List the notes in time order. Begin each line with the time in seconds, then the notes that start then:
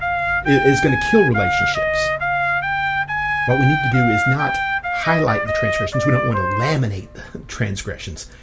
0.00 F5
0.44 G5
0.87 G#5
1.33 F5
1.74 D#5
2.20 F5
2.62 G5
3.07 G#5
3.50 G5
3.93 F5
4.38 G5
4.83 F5
5.03 D#5
5.27 D5
5.46 D#5
5.92 D5
6.33 C5